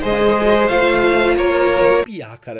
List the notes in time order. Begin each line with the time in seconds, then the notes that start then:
0.00 G#3 G#4 C5 D#5
0.67 A3 F4 F5
1.36 A#3 A#4 C#5